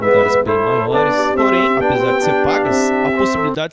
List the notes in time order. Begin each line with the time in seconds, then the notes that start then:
0.00 G#3 B3 B4 E5
0.45 A3 E4 A4 C5
0.91 B3 D4 D5
1.15 G4
1.33 C4 E5
1.78 B3 D4 G5
1.98 C4
2.21 D4
2.48 F5
2.64 C4 E5
3.15 C4
3.34 A4